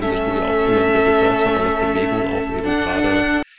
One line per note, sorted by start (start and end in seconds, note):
0.00 2.64 A3
0.00 2.63 C#4
0.00 3.43 A4
0.00 2.64 E5
2.63 3.43 D4
2.63 3.43 F#5